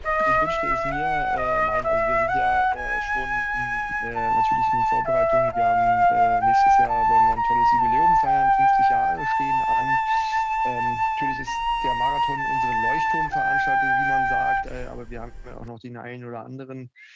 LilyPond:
\new Staff \with { instrumentName = "flute" } { \time 4/4 \tempo 4 = 131 dis''4 e''4 fis''4 dis''4 | e''4 fis''4 gis''2~ | gis''4 a''2 e''4 | f''2 g''4 a''4 |
ais''4 a''4 g''2 | a''1~ | a''4 ais''2 a''4~ | a''4 g''2. | }